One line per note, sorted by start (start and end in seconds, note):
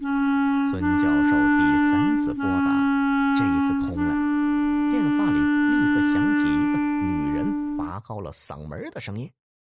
0.00 0.78 C#4
0.78 2.35 D4
2.35 3.93 C#4
3.93 7.88 D4